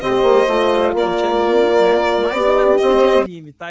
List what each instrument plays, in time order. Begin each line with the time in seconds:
0.00 bassoon C4, horn G4, saxophone C5, violin D#5
0.23 bassoon A#3
0.47 bassoon A3, horn F4
0.94 bassoon A#3, saxophone A#4, violin D5
2.31 bassoon B3, horn G4, saxophone D5
2.77 bassoon C4, violin D#5
2.83 saxophone C5